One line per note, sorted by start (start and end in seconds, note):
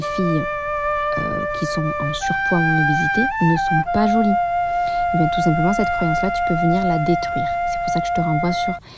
0.00 2.20 D5
2.20 3.30 G5
3.30 3.56 A5
3.56 3.84 G5
3.85 8.79 F5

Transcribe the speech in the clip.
filles euh, qui sont en surpoids ou en obésité ne sont pas jolies. Eh bien tout simplement, cette croyance-là, tu peux venir la détruire. C'est pour ça que je te renvoie sur